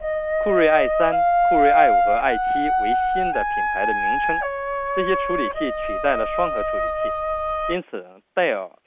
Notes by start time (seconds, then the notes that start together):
0.00 D#5
1.11 F5
2.22 F#5
3.32 G#5
4.41 C#5
5.54 D#5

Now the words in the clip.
酷睿 i3、酷睿 i5 和 i7 为新的品牌的名称，这些处理器取代了双核处理器，因此戴尔